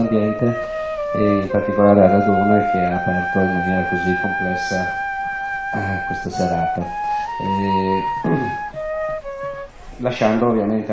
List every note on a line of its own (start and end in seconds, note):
0.00 0.97 D#5
0.97 1.45 D5
1.48 1.95 C5
1.95 2.89 F5
2.89 6.28 G5
6.29 6.77 F#5
6.79 7.25 G#5
7.25 8.22 A#5
8.22 8.71 G#5
8.73 9.21 D#5
9.22 9.70 C#5